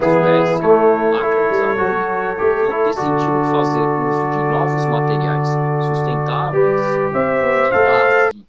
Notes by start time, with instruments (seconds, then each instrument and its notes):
0.00 tuba E3, trombone B3, horn E4, trumpet G#4
0.60 tuba A3, trombone A3, trumpet C#5
1.20 trombone E4, horn A4
1.49 tuba G3
1.77 tuba F#3, trombone F#4
2.38 tuba A3, trombone G4
2.70 trombone E4
2.96 tuba D3, trombone F#4, trumpet D5
6.51 tuba G3, trombone G4, horn B4
7.13 tuba C4, horn C5, trumpet E5
7.41 tuba B3
7.71 tuba A3, trombone A4, trumpet F5